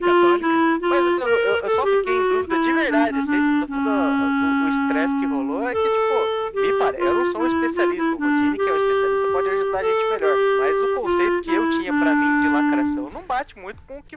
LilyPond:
\new Staff \with { instrumentName = "clarinet" } { \time 4/4 \tempo 4 = 147 f'4 e'4 f'4 ais'4 | a'8 g'8 fis'4 e'4 d'8 cis'8 | d'4 cis'2.~ | cis'2 a'2 |
g'4 f'4 e'4 f'8 e'8 | d'4 g'2. | a'4 g'2 f'4 | e'4 d'2. | }